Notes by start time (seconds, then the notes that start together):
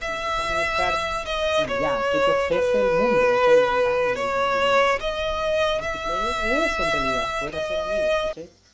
0.01 E5
1.25 D#5
1.67 C#5
2.51 B4
4.15 C#5
5.00 D#5
5.81 E5
7.52 D#5